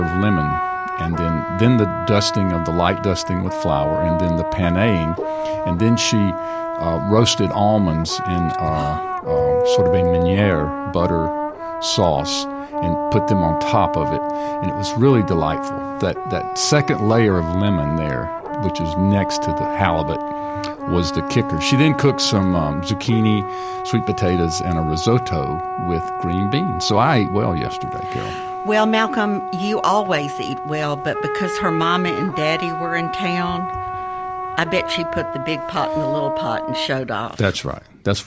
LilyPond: \new Staff \with { instrumentName = "trombone" } { \time 4/4 \tempo 4 = 52 fis'4 e'2 dis'4 | e'8 dis'8 e'2 fis'4 | b4 cis'8 d'8 e'8 cis'8 d'4~ | d'4 cis'4 fis'4 e'4 |
d'2 cis'2 | fis'1~ | fis'2. gis'4 | fis'2 e'4 dis'4 | }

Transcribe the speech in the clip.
of lemon, and then then the dusting of the light dusting with flour, and then the paneing, and then she uh, roasted almonds in uh, uh, sort of a meuniere butter sauce and put them on top of it, and it was really delightful. That that second layer of lemon there, which is next to the halibut, was the kicker. She then cooked some um, zucchini, sweet potatoes, and a risotto with green beans. So I ate well yesterday, Carol. Well, Malcolm, you always eat well, but because her mama and daddy were in town, I bet she put the big pot in the little pot and showed off. That's right. That's